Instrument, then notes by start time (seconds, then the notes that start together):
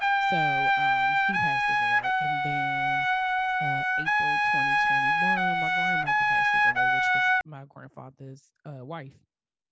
trumpet
0.00 G5
1.33 G#5
2.03 F#5
4.05 G#5
5.36 F#5
6.06 G#5
6.75 F#5